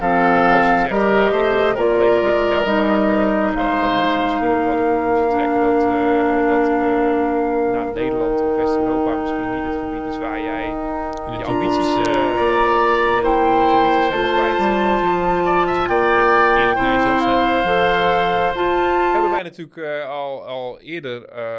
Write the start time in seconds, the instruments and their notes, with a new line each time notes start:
0.00 bassoon F3, clarinet C4, oboe A4, flute F5
0.89 bassoon G3, clarinet G4, oboe A#4, flute D#5
1.31 bassoon A3, oboe C5
1.74 bassoon A#3, clarinet F4, oboe A#4, flute D5
2.21 bassoon G#3
2.63 bassoon G3, clarinet D#4, flute D#5
3.54 bassoon G#3, oboe C5, flute F5
4.40 bassoon A#3, oboe A#4
5.28 clarinet D4
7.93 bassoon D#3, clarinet D#4, flute G5
10.58 bassoon D#4
11.46 bassoon D4, clarinet F4, flute A#5
12.36 bassoon A#3, oboe D5
13.22 clarinet E4, oboe C5, flute G5
14.11 bassoon A3, clarinet F4, flute A5
14.58 bassoon G3
15.01 bassoon F3
15.45 oboe D5
15.66 oboe E5
15.88 bassoon A#3, oboe D5, flute G5
16.75 bassoon C4, clarinet E4, oboe C5
17.20 flute F5
17.63 bassoon F3, clarinet A4
18.54 bassoon F4, clarinet F4, flute A5